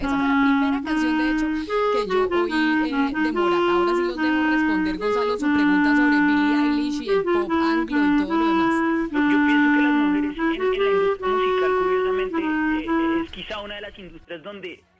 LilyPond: \new Staff \with { instrumentName = "clarinet" } { \time 4/4 \tempo 4 = 145 cis'2 dis'2 | gis'4 fis'8 f'8 dis'4 cis'8 dis'8 | f'2 dis'2 | gis'4 d'2.~ |
d'4 g'8 f'8 e'4 d'4 | e'2 d'2~ | d'4 e'8 fis'8 g'4 fis'4~ | fis'4.~ fis'16 e'16 dis'4 e'4 | }